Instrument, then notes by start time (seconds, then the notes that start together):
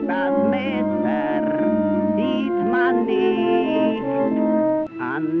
horn
0.00 C#4
0.61 D#4
2.44 F4
3.08 F#4
3.35 F4
3.64 D#4
3.99 C#4
4.28 D#4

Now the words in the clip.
das Messer sieht man nicht an